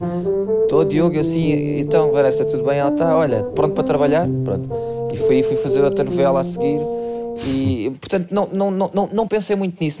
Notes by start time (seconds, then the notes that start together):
0.00 F3
0.24 G3
0.46 A3
0.70 G3
0.94 F3
1.18 E3
1.42 D3
1.87 A3
2.80 D4
3.01 C4
3.28 B3
3.54 G3
3.74 C4
4.22 C3
4.70 A#3
5.19 A3
5.66 G3
6.09 F3
6.56 A#3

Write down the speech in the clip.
estou Diogo, eu assim, então Vanessa, tudo bem? Ela está, olha, pronto para trabalhar? Pronto. E fui aí, fui fazer outra novela a seguir e, portanto, não, não, não, não, pensei muito nisso.